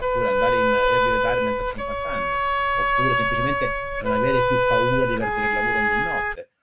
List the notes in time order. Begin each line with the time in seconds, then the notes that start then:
0.00 B4
1.77 C#5
4.04 B4
5.20 G#4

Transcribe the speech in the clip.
oppure andare in early retirement a 50 anni, oppure semplicemente non avere più paura di perdere il lavoro ogni notte.